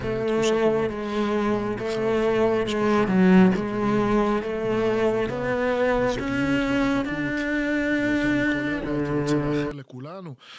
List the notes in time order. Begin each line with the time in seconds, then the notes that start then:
0.02 A3
0.89 G#3
1.78 A3
2.66 G#3
3.07 F#3
3.55 G#3
4.42 A3
5.29 B3
6.19 C#4
7.05 D4
8.84 D3